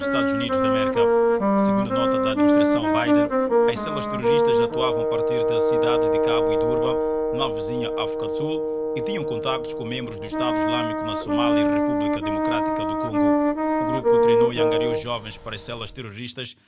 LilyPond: \new Staff \with { instrumentName = "bassoon" } { \time 4/4 \tempo 4 = 128 cis'4 c'4 ais4 g4 | c'4 d'4 dis'8 d'8 c'8 ais8 | gis4 ais4 dis2~ | dis1~ |
dis1~ | dis2 dis'2 | d'2 dis'2 | d'4 dis'4 ais4 dis4 | }